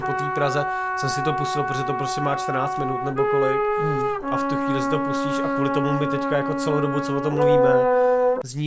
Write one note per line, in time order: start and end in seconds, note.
0.00 3.16 F#4
3.16 4.21 G#4
4.21 7.35 C#4
7.35 8.41 B3